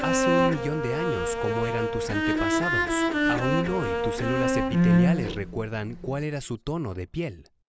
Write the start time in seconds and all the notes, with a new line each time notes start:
0.00 C4
0.53 A#3
2.12 D#4
2.37 E4
2.63 F4
2.88 E4
3.12 D4
3.39 C4
3.66 A#3
4.21 C4
4.71 F3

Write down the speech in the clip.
Hace un millón de años, ¿cómo eran tus antepasados? Aún hoy tus células epiteliales recuerdan cuál era su tono de piel.